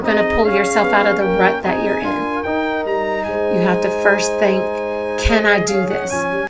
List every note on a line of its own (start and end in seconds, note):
0.00 0.41 C4
0.00 0.42 D#4
0.00 1.23 G#4
0.00 0.44 D#5
0.42 1.63 C#4
0.42 0.81 C#4
0.42 1.21 F5
0.81 1.21 B3
1.21 1.61 A#3
1.21 1.63 A#4
1.21 1.61 G5
1.63 2.01 C4
1.63 2.04 D#4
1.63 2.04 G#4
1.63 2.43 G#5
2.01 2.42 D4
2.01 2.44 F4
2.01 3.27 A#4
2.43 2.84 D#4
2.43 5.28 D#4
2.43 2.84 G5
2.84 3.25 G3
2.84 3.23 A#5
3.23 5.70 G#3
3.23 5.70 C5
3.23 5.26 G#5
5.27 6.08 G#4
5.27 5.67 D#5
5.67 6.11 C#4
5.67 6.47 C#5
5.67 5.87 F5
5.89 6.09 F#5
6.08 6.31 F3
6.08 6.47 C#4
6.08 6.47 G#5
6.31 6.47 G3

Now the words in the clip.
going to pull yourself out of the rut that you're in. You have to first think, can I do this?